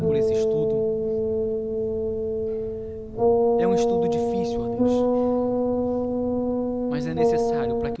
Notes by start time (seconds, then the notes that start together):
0.00 A3
3.18 A#3
4.77 B3
7.16 A#3